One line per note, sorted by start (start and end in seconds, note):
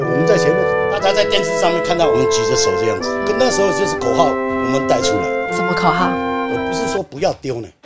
0.00 0.48 E3
0.00 0.98 B3
0.00 0.52 G#4
0.00 1.00 D5
0.48 0.98 F#3
0.48 1.01 A4
0.98 1.99 G#3
0.98 2.48 E4
0.98 2.00 B4
0.98 2.00 E5
2.00 2.99 A3
2.00 3.00 A4
2.00 3.00 C5
2.49 2.99 F4
2.99 3.99 B3
2.99 3.50 E4
2.99 5.00 G4
2.99 4.00 D5
3.50 3.99 D4
3.99 5.49 C4
3.99 5.00 C4
3.99 5.01 E5
5.00 5.48 A3
5.00 5.48 C5
5.00 6.01 F5
5.48 5.97 F3
5.48 6.49 F4
5.48 5.98 A4
5.97 6.97 C4
5.97 6.97 A#4
5.97 6.97 G5
6.55 6.97 E4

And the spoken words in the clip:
我们在前面，大家在电视上面看到我们举着手这样子，可那时候就是口号，我们带出来。什么口号？我不是说不要丢呢。